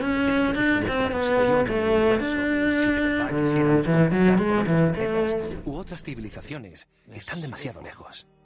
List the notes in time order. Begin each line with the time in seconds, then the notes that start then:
0.00 C#4
0.54 D4
0.88 C4
1.11 B3
1.68 A3
2.19 D4
3.30 D3
3.86 E3
4.11 F#3
4.38 G#3
4.66 E3
4.95 A3